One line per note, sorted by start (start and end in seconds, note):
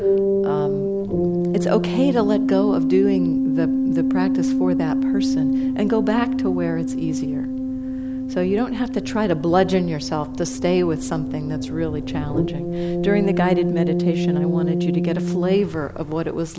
0.00 1.07 G3
1.11 2.15 F3
2.15 12.33 C4
12.34 15.56 F3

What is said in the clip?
um, it's okay to let go of doing the the practice for that person and go back to where it's easier. So you don't have to try to bludgeon yourself to stay with something that's really challenging. During the guided meditation, I wanted you to get a flavor of what it was